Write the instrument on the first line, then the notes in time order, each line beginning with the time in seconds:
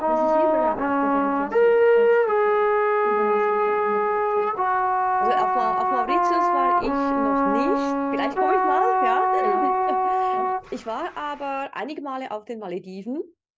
trombone
0.00 D#4
0.78 C#4
1.51 A#4
2.27 G#4
4.56 F#4
6.07 F4
6.85 C#4
8.35 F#4